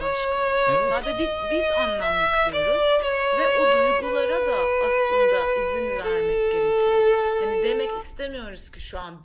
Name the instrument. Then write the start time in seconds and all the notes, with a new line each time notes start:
violin
0.00 C#5
1.03 D#5
2.01 E5
2.52 D5
3.02 C#5
4.01 B4
6.02 A4